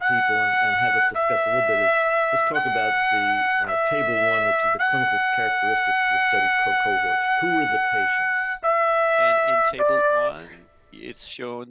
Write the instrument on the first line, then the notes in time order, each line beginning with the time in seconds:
trumpet
0.00 F#5
1.14 E5
2.53 F#5
3.67 E5
4.78 F#5
8.62 E5
9.78 D5